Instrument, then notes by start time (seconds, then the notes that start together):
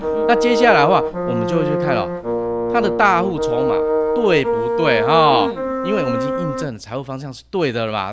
bassoon
0.00 D#3
1.12 F3
2.22 A#2
3.35 D#3
4.42 A#3
5.54 C4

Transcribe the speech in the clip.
嗯、那接下来的话，我们就会去看哦，它的大户筹码。对不对哈？因为我们已经印证了财务方向是对的了嘛。